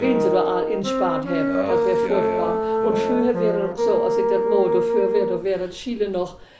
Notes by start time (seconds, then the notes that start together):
0.00 D#3
0.82 C4
1.24 C#4
1.67 A#3
2.11 A3
3.33 F3
3.76 A#3